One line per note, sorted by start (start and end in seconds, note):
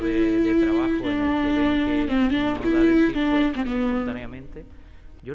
0.00 1.03 E4
1.03 2.08 D4
2.08 2.30 C4
2.30 2.56 D4
2.64 3.14 E4
3.14 3.53 D4
3.55 3.65 C4
3.65 4.17 B3